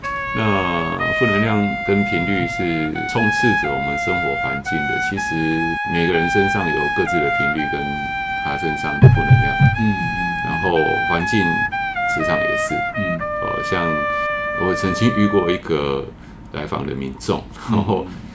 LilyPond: \new Staff \with { instrumentName = "trumpet" } { \time 4/4 \tempo 4 = 123 cis''2 dis''4 f''4~ | f''2 fis''8 gis''4 f''8~ | f''4. fis''4 gis''4.~ | gis''8 g''4 gis''4 f''4 g''8~ |
g''2~ g''8 gis''16 g''4~ g''16 | gis''2 g''4 gis''4 | g''8 f''8 dis''4 f''8 dis''8 d''4~ | d''1 | }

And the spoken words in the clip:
那负能量跟频率是充斥着我们生活环境的。其实每个人身上有各自的频率跟他身上的负能量，嗯嗯，然后环境磁场也是，嗯，呃，像我曾经遇过一个来访的民众，然后